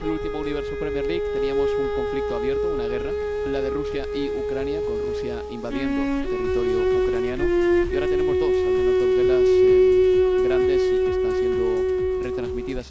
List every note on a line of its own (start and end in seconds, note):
0.01 5.70 G#4
5.70 6.24 C#4
6.24 7.35 F#4
7.37 7.89 F4
7.89 12.75 F#4